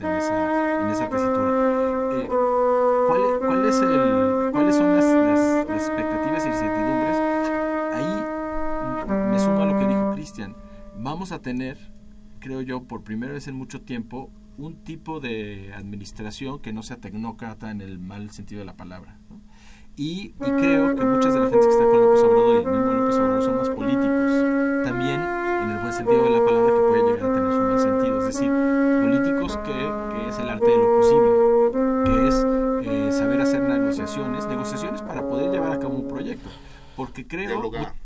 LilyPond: \new Staff \with { instrumentName = "bassoon" } { \time 4/4 \tempo 4 = 53 dis'4 c'4 b4 c'4 | d'4 dis'2. | g4 gis2.~ | gis1~ |
gis2 cis'8 c'8 ais4 | c'4 cis'4 f'4 ais4 | c'4 cis'4 gis4 ais4 | c'4 cis'4 gis4 cis4 | }